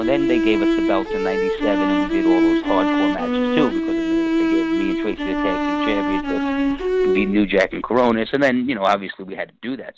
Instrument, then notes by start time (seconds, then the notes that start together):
viola
0.00 E4
1.05 A4
1.59 D4
2.09 E4
2.64 D4
3.18 B3
3.71 E4
5.17 D4
6.23 C#4
6.79 F#4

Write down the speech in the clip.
And then they gave us the belts in '97, and we did all those hardcore matches too because it made. They gave me and Tracy the tag team championships, we New Jack and Coronas, and then you know obviously we had to do that